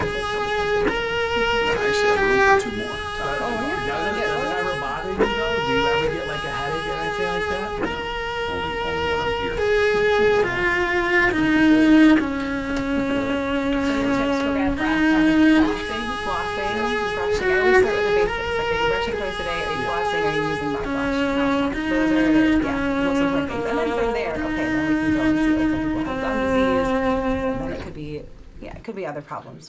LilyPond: \new Staff \with { instrumentName = "cello" } { \time 4/4 \tempo 4 = 69 gis'4 ais'4 gis'8 g'8 gis'4~ | gis'2 ais'4 gis'4~ | gis'4 ais'2 gis'4 | f'4 dis'4 cis'2~ |
cis'4 dis'4 gis'2 | fis'8 gis'8 ais'4 gis'2 | cis'4 dis'4 cis'4 ais4 | dis'2 c'2 | }